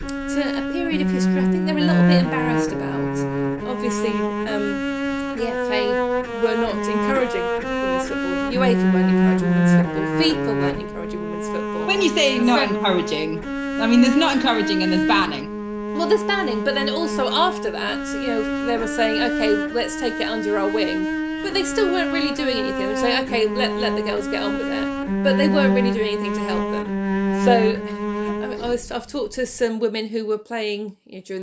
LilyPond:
\new Staff \with { instrumentName = "cello" } { \time 4/4 \tempo 4 = 67 cis'4 fis4 f8 dis8 cis4 | gis4 cis'4 b4 ais8 gis8 | ais8 c'8 cis'8 fis4 f8 dis8 cis8 | gis2. cis'4 |
dis'4 gis2. | cis'4 d'4 dis'2 | cis'4 c'4 gis4 cis'4 | g4 gis4 g4 gis4 | }